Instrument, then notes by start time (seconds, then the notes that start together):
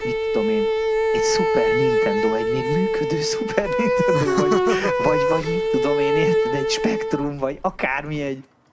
violin
0.00 A4
3.64 B4
4.25 F#4
4.82 B4
5.44 A4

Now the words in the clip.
mit tudom én, egy Super Nintendo, egy még működő Super Nintendo, vagy, vagy, vagy mit tudom én, érted, egy Spectrum, vagy akármi, egy,